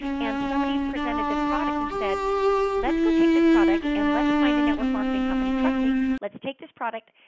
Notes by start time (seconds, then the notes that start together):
0.00 C#4
0.95 D4
1.90 G4
2.86 E4
3.82 D4
4.78 C4